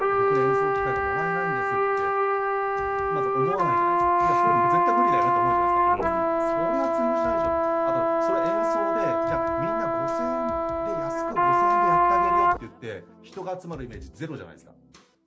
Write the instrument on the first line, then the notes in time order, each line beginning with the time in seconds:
trombone
0.00 G4
3.58 F4
6.00 E4
11.36 F4